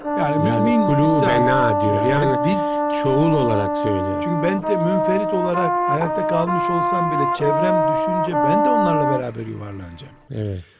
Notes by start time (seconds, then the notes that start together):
0.00 D4
4.62 D#4
5.53 F4
6.03 D#4
6.46 F4
7.39 D#4
8.30 D4